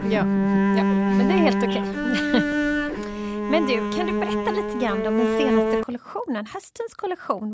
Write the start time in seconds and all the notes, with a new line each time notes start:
0.00 G3
1.94 D4
2.95 G#3
4.87 A3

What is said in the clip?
Ja, ja. men det är helt okej. Okay. Men du, kan du berätta lite grann om den senaste kollektionen, höstens kollektion?